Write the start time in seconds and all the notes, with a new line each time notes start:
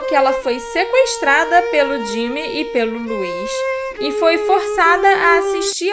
0.00 C5
0.43 A#4
3.06 C5
3.96 G#4
4.83 G4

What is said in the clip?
que ela foi sequestrada pelo Jimmy e pelo Luiz e foi forçada a assistir